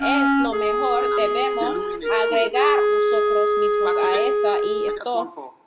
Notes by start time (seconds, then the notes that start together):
0.00 C#4
0.49 G#4
2.02 A#4
2.51 G#4